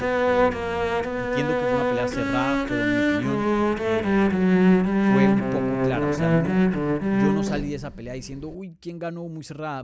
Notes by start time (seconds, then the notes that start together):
0.00 B3
0.52 A#3
1.03 B3
2.13 C#4
2.68 D4
3.23 G#3
3.78 A3
4.03 G3
4.31 F#3
4.84 G3
5.40 C3
5.94 D3
6.18 E3
6.46 F#3
6.74 D3
7.00 G3